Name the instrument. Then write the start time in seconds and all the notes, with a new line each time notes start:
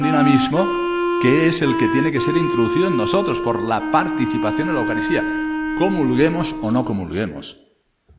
clarinet
0.00 C4
0.53 F4
1.61 E4
2.12 F4
3.76 D#4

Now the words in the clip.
dinamismo que es el que tiene que ser introducido en nosotros por la participación en la Eucaristía. Comulguemos o no comulguemos.